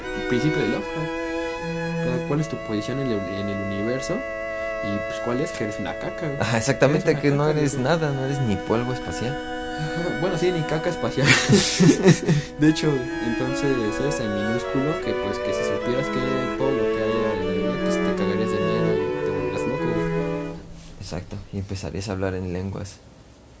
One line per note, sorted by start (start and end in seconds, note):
0.00 0.80 D#4
0.00 0.78 F#4
0.00 2.37 B4
0.00 0.81 F#5
0.78 7.49 E4
0.78 1.59 E4
0.78 2.37 G#5
1.61 2.39 E3
2.37 7.71 A3
2.37 7.51 C#5
2.37 7.30 E5
7.33 12.63 F#5
7.51 12.63 D#4
7.51 13.43 B4
7.71 12.65 B3
12.63 14.21 E4
12.63 13.05 E4
12.63 14.21 G#5
13.07 13.45 D#4
13.45 13.85 C#4
13.45 15.03 C#5
13.85 14.21 B3
14.21 15.00 A#3
14.21 15.80 F#4
14.21 14.62 F#5
14.63 15.02 E5
15.01 15.40 B3
15.01 16.57 B4
15.01 15.80 D5
15.42 15.81 A3
15.80 16.58 G#3
15.80 17.38 E4
15.80 16.59 E5
16.57 16.97 A3
16.57 17.75 A4
16.57 17.38 C#5
16.98 17.38 G#3
17.38 18.57 F#3
17.38 17.77 D4
17.38 18.15 D5
17.77 18.16 E4
17.77 18.18 G#4
18.15 19.75 F#4
18.15 19.75 A4
18.15 18.94 C#5
18.59 18.97 E3
18.97 19.76 D3
18.97 20.55 B4
19.76 20.57 E3
19.76 20.16 E4
19.76 20.56 G#4
20.16 20.56 D4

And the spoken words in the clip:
principio de Lovecraft. Cu- ¿Cuál es tu posición en el, en el universo? Y pues cuál es que eres una caca. güey. Exactamente, que no eres nada, no eres ni polvo espacial. Bueno, sí, ni caca espacial. de hecho, entonces eres tan minúsculo que pues que si supieras que todo lo que haya de güey, pues te cagarías de miedo y te volvieras loco. güey. Exacto, y empezarías a hablar en lenguas.